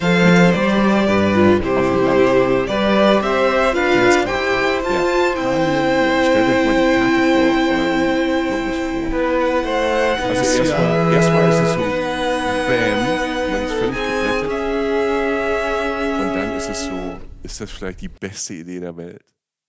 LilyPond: <<
  \new Staff \with { instrumentName = "violin" } { \time 4/4 \tempo 4 = 112 f''4 d''2 c''4~ | c''4 d''4 e''4 f''4 | g''4 a''4 g''2~ | g''1~ |
g''4. fis''2~ fis''8 | e''2 fis''2~ | fis''2 gis''4 e''4~ | e''1 | }
  \new Staff \with { instrumentName = "violin" } { \time 4/4 c''2 b'4 g'4~ | g'4 b'4 c''4 b'4 | c''1~ | c''1~ |
c''4 b'4 c''4 b'4~ | b'1~ | b'4. a'8 gis'2~ | gis'1 | }
  \new Staff \with { instrumentName = "viola" } { \time 4/4 a'4 g'4. f'8 e'4~ | e'4 g'2 f'4 | g'4 f'4 e'2~ | e'1~ |
e'2. dis'4 | gis'2 dis'2~ | dis'2. cis'4~ | cis'1 | }
  \new Staff \with { instrumentName = "cello" } { \time 4/4 f4 g4 g,4 c4~ | c4 g4 c'4 d'4 | e'4 f'4 c'2~ | c'1~ |
c'4 b4 a4 b4 | e2 b2~ | b2 c'4 cis'4~ | cis'1 | }
>>